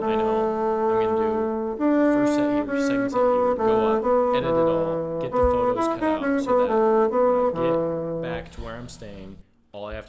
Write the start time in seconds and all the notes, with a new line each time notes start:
0.00 A3
1.78 D4
2.66 C#4
3.11 B3
3.57 A3
4.01 B3
4.41 E3
5.30 B3
5.74 E4
6.00 D#4
6.19 C#4
6.45 B3
6.67 A3
7.10 B3
7.52 E3